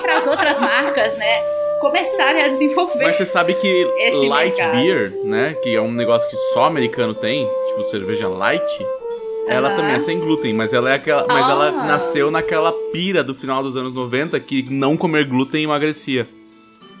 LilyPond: \new Staff \with { instrumentName = "horn" } { \time 4/4 \tempo 4 = 147 b'4 cis''2 d''4~ | d''4 c''2 d''4 | c''2~ c''8 b'4.~ | b'8 g'4 c''4 d''4 c''8~ |
c''8 a'8 b'8 c''2 ais'8~ | ais'8 d''4 c''8 ais'8 a'4.~ | a'2. b'4 | fis'4 b'4 a'2 | }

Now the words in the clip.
para as outras marcas, né? começarem a desenvolver. Mas você sabe que light mercado. beer, né? Que é um negócio que só americano tem, tipo cerveja light. Ela também é sem glúten, mas ela é aquela, mas ela ah. nasceu naquela pira do final dos anos 90 que não comer glúten emagrecia.